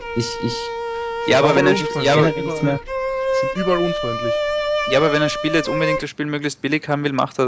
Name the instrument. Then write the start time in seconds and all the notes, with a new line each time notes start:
violin
0.00 A#4
2.86 C5
3.55 D5
5.65 C5